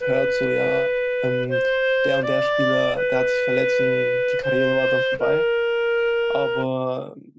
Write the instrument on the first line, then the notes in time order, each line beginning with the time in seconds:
clarinet
0.00 B4
1.48 C5
2.22 D5
2.96 B4
4.42 C5
5.19 A#4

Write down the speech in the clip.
hört, so ja, ähm, der und der Spieler, der hat sich verletzt und die Karriere war dann vorbei. Aber